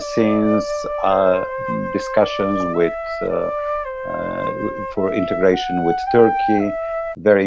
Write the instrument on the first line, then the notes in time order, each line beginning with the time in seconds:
flute
0.00 D5
1.09 C5
2.18 D5
2.73 E5
3.29 D5
3.84 C5
4.95 E5
5.50 F#5
6.05 G5
6.59 E5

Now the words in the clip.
scenes uh, discussions with uh, uh, for integration with Turkey. Very